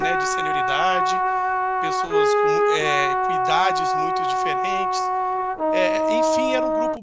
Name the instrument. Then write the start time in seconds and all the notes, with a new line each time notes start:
trombone
0.00 F#4
2.09 G#4
2.79 F#4
5.58 D#4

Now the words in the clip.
né? De senioridade, pessoas com, é, com idades muito diferentes. É, enfim, era um grupo